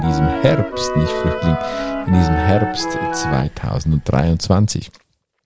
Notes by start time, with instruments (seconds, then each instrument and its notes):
0.00 bassoon C#4, clarinet E4, oboe A#4, flute F#5
0.34 flute E5
0.68 bassoon B3, clarinet F#4, oboe B4, flute D#5
1.03 bassoon A3
1.36 bassoon G#3, clarinet B3, flute E5
1.72 clarinet C#4
2.05 bassoon F#3, clarinet D#4, oboe A4, flute F#5
2.75 bassoon E3, clarinet E4, oboe G#4, flute G#5
3.10 oboe F#4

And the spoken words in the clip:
diesem Herbst, nicht Frühling, in diesem Herbst 2023.